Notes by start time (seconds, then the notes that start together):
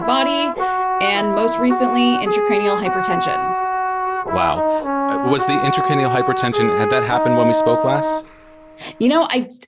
0.00 E4
0.58 F#4
1.14 E4
1.69 F#4
2.25 G#4
2.85 F#4
4.27 E4
4.55 D#4
4.82 C#4
5.38 F#4
6.51 G#4
7.10 D#4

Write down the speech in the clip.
body, and most recently intracranial hypertension. Wow. Uh, Was the intracranial hypertension had that happened when we spoke last? You know, I